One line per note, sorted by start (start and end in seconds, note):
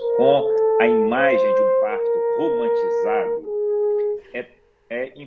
0.00 0.36 A#4
0.36 1.13 A4
1.13 1.89 C5
1.89 3.43 A#4
3.43 4.20 G#4